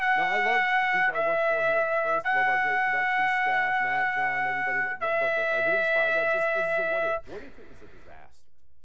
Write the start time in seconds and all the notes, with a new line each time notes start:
0.00 F#5
1.13 E5
2.24 F#5
5.00 E5